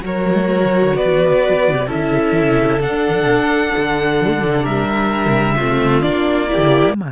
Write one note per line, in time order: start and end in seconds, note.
0.00 0.92 F#3
0.00 1.85 F#4
0.00 0.97 A#4
0.00 0.96 C#5
0.95 1.86 B3
0.95 1.86 B4
0.95 1.88 D5
1.86 2.78 C#4
1.86 2.80 E4
1.86 4.62 A4
1.86 2.81 E5
2.79 3.72 D4
2.79 5.58 D4
2.79 4.65 F#5
3.77 4.65 D3
4.62 5.58 G3
4.62 5.54 A#4
4.62 6.02 E5
5.55 6.03 A3
5.55 6.02 C4
5.55 6.48 F4
6.02 6.94 A#3
6.02 6.47 D4
6.02 6.94 D5
6.47 6.93 E4
6.47 6.94 G4